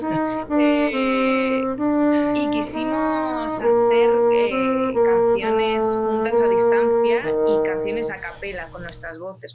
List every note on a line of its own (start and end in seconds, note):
0.00 0.45 D#4
0.49 0.91 D4
0.91 1.77 C4
1.77 2.67 D4
2.72 3.61 D#4
3.61 4.49 A#3
4.49 4.93 C4
4.93 5.38 A#3
5.41 6.30 A3
6.30 7.19 A#3
7.22 8.12 D#3